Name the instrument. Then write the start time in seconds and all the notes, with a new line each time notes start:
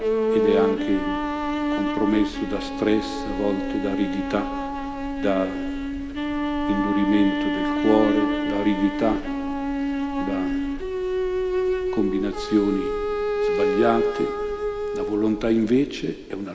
viola
0.00 A3
0.77 D4
2.33 C#4
6.14 D4
9.23 C#4
10.79 F#4
12.32 G#4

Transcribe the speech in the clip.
ed è anche compromesso da stress, a volte da aridità, da indurimento del cuore, da aridità, da combinazioni sbagliate. La volontà invece è una